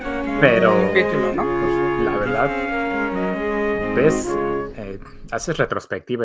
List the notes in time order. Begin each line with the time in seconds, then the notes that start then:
0.00 A#3 C#4 C#5 F#5
0.25 G#3 F5
0.45 F#3 A#4 D#5
0.89 G#3 G#4 C5
1.12 F#4
1.32 C#3 F4 G#4 C#5
2.23 C#4 F5
2.46 C4
2.68 A#3 A#4
2.91 G#3
3.11 F#3 D#5
3.34 G#3 G#4
3.78 G#2 C4
4.02 F#4
4.20 C#3 G#3 F4
4.26 C#5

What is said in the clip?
del Pero, capítulo, ¿no? Pues la verdad, ves, eh, haces retrospectiva